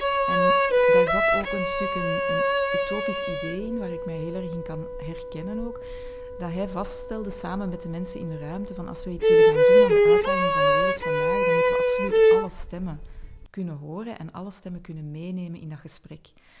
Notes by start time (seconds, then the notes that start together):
0.00 C#5
0.70 B4
1.06 E5
1.44 C#5
3.58 B4
9.21 A4
9.55 B4
9.90 G#4
10.24 C#5
11.00 B4
12.10 A4